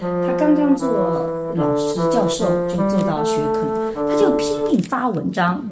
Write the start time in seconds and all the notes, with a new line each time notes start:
0.00 F3
0.79 E3
1.55 D3
1.95 E3
2.39 F3
2.76 G3
3.13 A3
3.94 D3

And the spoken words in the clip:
他刚刚做老师教授就做到学科，他就拼命发文章。